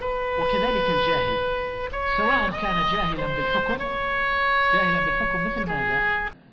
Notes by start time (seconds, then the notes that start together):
0.00 B4
1.92 C#5
2.52 D#5
3.17 C5
3.78 C#5
5.66 G#4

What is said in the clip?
وكذلك الجاهل سواء كان جاهلا بالحكم جاهلا بالحكم مثل ماذا؟